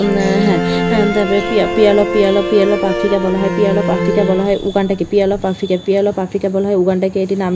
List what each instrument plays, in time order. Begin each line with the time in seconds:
0.00 cello F3, viola C4, violin A4 F5
1.12 cello A3, viola F4, violin C5
2.22 cello A#3, violin D5
2.80 violin A#4
3.35 cello F3, violin C5
3.92 violin A4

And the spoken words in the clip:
হ্যাঁ হ্যাঁ তারপরে পিয়া Pearl of Pearl of Pearl of Africa বলা হয় পিয়াল অফ আফ্রিকা বলা হয় উগান্ডাকে Pearl of Africa Pearl of Africa বলা হয় উগান্ডাকে এটি নাম